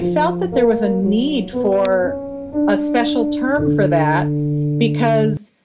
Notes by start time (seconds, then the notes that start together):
0.00 F3
0.52 A#3
1.03 F#3
1.53 B3
2.03 C#4
2.52 D4
3.58 D3